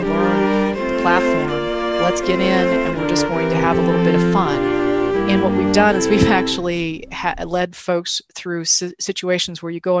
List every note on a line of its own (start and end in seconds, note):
0.00 0.75 G3
0.00 0.76 D4
0.00 0.73 G4
0.00 0.74 A#4
0.74 1.48 A3
0.74 1.49 C4
0.74 3.31 F4
0.74 1.47 C5
1.48 2.20 A#3
1.48 2.22 A#3
1.48 2.22 D5
2.20 2.94 A3
2.20 2.94 C4
2.20 2.95 C5
2.94 3.30 D3
2.94 3.31 D4
2.94 3.69 A#4
3.30 3.66 E3
3.30 4.41 C4
3.30 4.04 G4
3.70 4.41 F3
3.70 4.43 A4
4.04 5.13 F4
4.41 5.14 A#2
4.41 5.14 D4
4.41 5.85 G4
5.13 5.87 G2
5.13 5.87 A#3
5.13 5.50 E4
5.52 5.88 D4
5.85 6.61 C3
5.85 6.62 C4
5.85 6.64 E4
5.85 6.58 A4